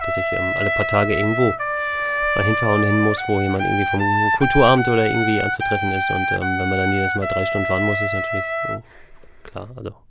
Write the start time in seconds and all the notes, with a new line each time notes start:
0.00 E5
1.59 D5
3.17 F#5
3.59 G5
3.99 A5
4.40 G5
4.77 F#5
5.59 G5
6.41 F#5
7.21 E5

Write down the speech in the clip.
dass ich ähm, alle paar Tage irgendwo mal hinfahren hin muss, wo jemand irgendwie vom Kulturabend oder irgendwie anzutreffen ist. Und ähm, wenn man dann jedes Mal drei Stunden fahren muss, ist natürlich hm, klar. Also